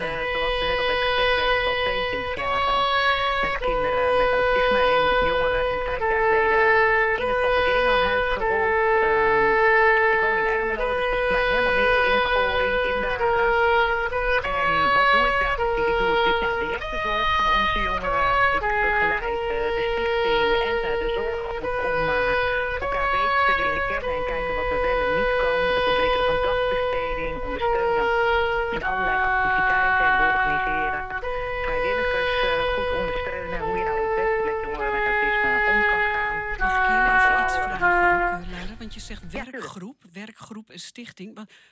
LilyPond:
\new Staff \with { instrumentName = "oboe" } { \time 4/4 \tempo 4 = 50 b'2 cis''4 b'4~ | b'4 a'4 b'4 a'4~ | a'4 b'2 ais'8. b'16 | cis''4 ais'4 dis''4 cis''8 gis'8 |
ais'2 b'4 cis''4 | b'2. ais'4 | fis'2 b'2 | a'4 gis'4. fis'4 f'8 | }